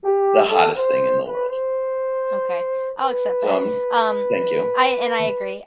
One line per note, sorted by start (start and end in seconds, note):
0.02 0.48 G4
0.48 0.73 A4
0.75 1.25 C5
1.25 1.49 B4
1.49 2.99 C5
3.00 5.63 B4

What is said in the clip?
the hottest thing in the world. Okay, I'll accept that. um, Um, thank you. I and I agree.